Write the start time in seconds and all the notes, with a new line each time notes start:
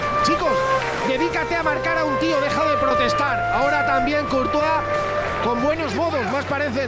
0.00 D5
0.44 C5
0.79 A#4
1.63 C5
2.45 D5
3.27 F5
4.11 D5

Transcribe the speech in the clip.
Chicos, dedícate a marcar a un tío, deja de protestar. Ahora también Courtois con buenos modos, más parece.